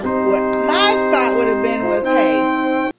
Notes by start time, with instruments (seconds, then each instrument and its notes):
0.00 tuba C4, trombone D#4, horn G4, trumpet C5
1.78 tuba F4, horn C5
2.01 trombone C4, tuba D#4, trumpet G5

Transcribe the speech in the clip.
what my thought would have been was, hey,